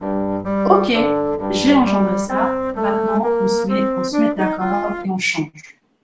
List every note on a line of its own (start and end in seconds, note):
0.00 0.44 G2
0.44 0.89 G3
0.93 1.37 D3
1.37 1.83 G2
1.84 2.28 G3
2.28 2.74 C4
2.75 3.21 A3
3.22 3.67 A#3
3.67 4.11 C4
4.11 4.34 D4
4.37 4.59 D#4
4.59 5.05 F4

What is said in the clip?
ok, j'ai engendré ça, maintenant, on se met, on se met d'accord et on change.